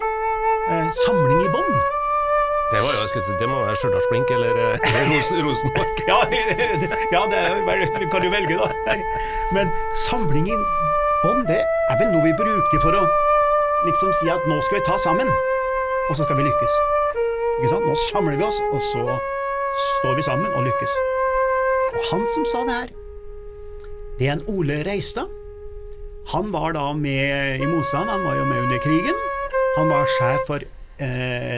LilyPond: \new Staff \with { instrumentName = "flute" } { \time 4/4 \tempo 4 = 63 a'4 b'8 cis''8 d''4 cis''4 | b'4 a'2.~ | a'2. d''4 | e''4 d''2 c''4~ |
c''4 d''4 ais'4 gis'4 | cis''2 c''4 ais'4 | gis'1~ | gis'4 cis''2 c''4 | }